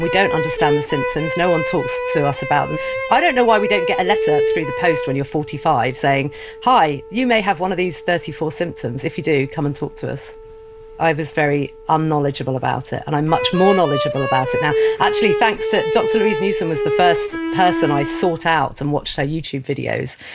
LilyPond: \new Staff \with { instrumentName = "violin" } { \time 4/4 \tempo 4 = 104 b'4 a'8 b'8 c''4 b'4 | c''2 b'4 a'4 | b'4 a'2.~ | a'1~ |
a'1~ | a'2. b'8 cis''8 | d''8 cis''8 b'8 a'8 gis'4 a'4~ | a'4 gis'4 e'2 | }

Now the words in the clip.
We don't understand the symptoms. No one talks to us about them. I don't know why we don't get a letter through the post when you're 45 saying, Hi, you may have one of these 34 symptoms. If you do, come and talk to us. I was very unknowledgeable about it, and I'm much more knowledgeable about it now. Actually, thanks to Dr. Louise Newson was the first person I sought out and watched her YouTube videos,